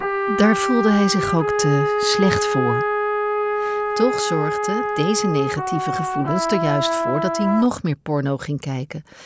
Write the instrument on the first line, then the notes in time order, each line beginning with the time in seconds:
trombone
0.00 G4
1.39 G#4
5.56 F#4
6.25 E4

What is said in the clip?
Daar voelde hij zich ook te slecht voor. Toch zorgden deze negatieve gevoelens er juist voor dat hij nog meer porno ging kijken,